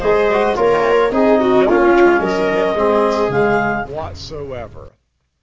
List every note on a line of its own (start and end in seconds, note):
0.00 0.56 G#3
0.00 0.30 G#4
0.00 0.55 C5
0.00 0.55 D#5
0.32 0.55 F#4
0.55 1.11 A#3
0.55 1.10 F4
0.55 1.12 A#4
0.55 1.12 C#5
1.10 1.66 C4
1.10 1.65 D#4
1.10 1.40 G#4
1.10 1.67 D#5
1.40 1.68 F#4
1.67 2.20 C#4
1.67 2.76 C#4
1.67 2.21 F4
1.67 2.22 F5
2.20 2.75 F#3
2.20 2.76 A#4
2.20 3.31 D#5
2.75 3.28 G#3
2.75 3.30 C4
2.75 3.88 G#4
3.28 3.83 C#3
3.28 3.85 G#3
3.28 3.86 F5